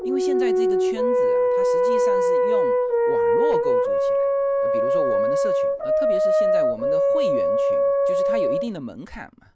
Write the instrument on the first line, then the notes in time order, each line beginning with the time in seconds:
horn
0.00 F#4
0.95 B4
2.89 A#4
3.62 B4
3.84 C#5
5.79 D#5
6.78 C#5